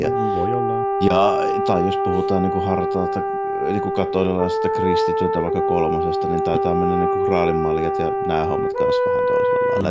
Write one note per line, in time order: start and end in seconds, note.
0.01 4.38 G4
4.38 5.46 A4
5.46 8.74 G4
8.74 9.81 B4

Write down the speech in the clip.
Ja, voi olla. Ja, tai jos puhutaan niin hartaalta niin katolilaisesta kristityltä vaikka kolmosesta, niin taitaa mennä niin kraalinmaljat ja nämä hommat kanssa vähän toisella lailla.